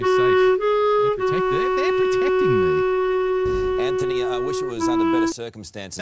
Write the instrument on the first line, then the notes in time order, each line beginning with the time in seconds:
clarinet
0.00 F#4
0.58 G#4
1.16 F#4
4.77 E4